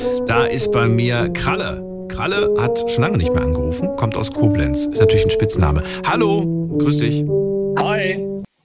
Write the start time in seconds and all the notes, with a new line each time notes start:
0.00 B3
0.32 A#3
0.59 G#3
0.83 F#3
1.18 F3
1.45 F#3
2.34 G#3
2.62 A#3
3.22 B3
3.78 C#4
4.35 D4
4.95 A3
5.54 F#3
6.11 E3
6.71 D3
7.27 G3